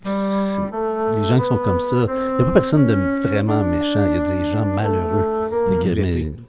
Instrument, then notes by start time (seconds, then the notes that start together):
bassoon
0.04 G3
0.71 A3
1.36 B3
2.06 C4
2.74 C#4
3.46 D4
4.82 A3
5.50 A#3